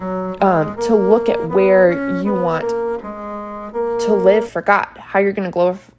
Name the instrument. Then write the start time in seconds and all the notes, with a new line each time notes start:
bassoon
0.00 F#3
0.39 G#3
0.75 A#3
1.48 B3
1.87 C#4
2.24 B3
2.60 A#3
3.02 G#3
3.72 A#3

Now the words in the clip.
um, to look at where you want to live for God, how you're going to